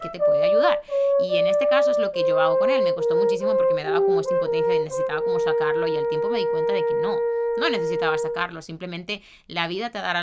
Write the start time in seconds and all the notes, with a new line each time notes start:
0.00 E5
0.19 D5
0.88 C#5
1.28 D5
2.13 C5
2.97 A#4
3.39 C5
3.83 G4
4.24 C5
4.44 A#4
4.90 C5
5.10 A#4